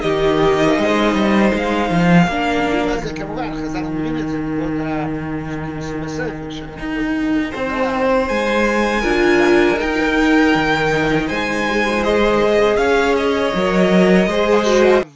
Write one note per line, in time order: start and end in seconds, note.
0.00 0.77 D#3
0.00 2.26 D#4
0.00 0.78 G4
0.00 1.50 D#5
0.77 1.14 G#3
0.77 2.29 C5
1.14 1.51 G3
1.53 1.90 G#3
1.53 3.06 F5
1.90 2.27 F3
2.27 3.02 A#3
2.27 3.01 D4
2.27 7.51 A#4
3.01 6.78 D#3
3.01 9.01 D#4
3.01 8.28 G5
6.78 7.53 D#4
7.51 8.29 C4
7.51 9.01 C5
8.28 9.03 G#3
8.28 9.78 G#5
9.01 9.78 D4
9.01 9.77 F4
9.01 11.26 A#4
9.79 12.02 D#4
9.79 10.54 D#4
9.79 11.28 G5
10.54 11.29 D#3
11.27 12.77 G#3
11.27 12.77 C5
11.27 12.03 G#5
12.02 13.52 G#4
12.02 12.76 D#5
12.76 13.52 C#4
12.76 14.28 C#5
12.76 13.14 F5
13.17 15.03 D#5
13.54 14.26 F#3
13.54 14.30 A#4
14.26 15.01 G#3
14.26 14.65 G#4
14.26 15.03 C5
14.65 15.03 F#4